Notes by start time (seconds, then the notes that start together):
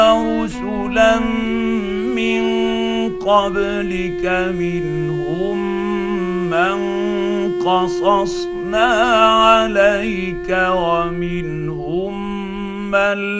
0.00 D#4
0.51 B3
1.45 F#4
3.40 F4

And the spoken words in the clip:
رسلا من قبلك منهم من قصصنا عليك ومنهم من